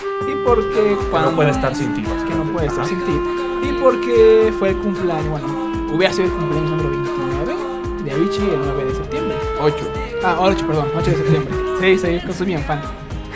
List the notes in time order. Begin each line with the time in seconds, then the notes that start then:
0.00 G4
1.33 C4
1.69 D4
2.01 E4
2.66 F4
5.38 E4
6.06 F4
8.09 G4
9.07 A4
10.09 A#4
10.40 E4
10.79 A4
11.11 G4
11.46 F#4